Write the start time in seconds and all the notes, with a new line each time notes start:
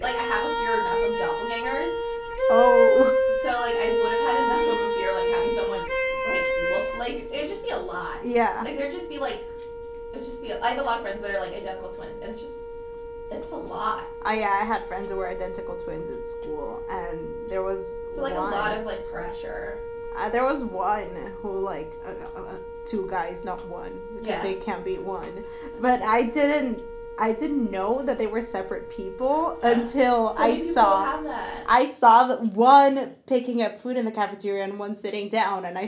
0.03 A#4
2.37 C5
3.53 A#4
5.88 C5
7.02 A#4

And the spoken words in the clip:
Like, I have a fear enough of doppelgangers, oh. so like I would have had enough of a fear like having someone like look like it'd just be a lot. Yeah. Like there'd just be like it'd just be. I have a lot of friends that are like identical twins, and it's just it's a lot. I yeah, I had friends who were identical twins at school, and there was So like one, a lot of like pressure. uh, there was one who like uh, uh, uh, two guys, not one, because Yeah. they can't beat one. But I didn't, I didn't know that they were separate people until So I saw. have that. I saw one picking up food in the cafeteria and one sitting down, and I